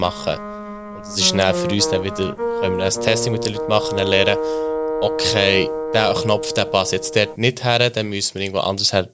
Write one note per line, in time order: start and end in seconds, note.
0.01 1.18 G#3
1.19 1.46 F#3
1.46 1.75 F3
1.76 2.04 D#3
2.04 2.34 G#3
2.37 2.92 A#3
2.92 3.51 A#2
3.52 7.34 D#3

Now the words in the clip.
machen. Und das ist dann für uns dann wieder, können wir ein Testing mit den Leuten machen, dann lernen, okay, der Knopf, der passt jetzt dort nicht her, dann müssen wir irgendwo anders her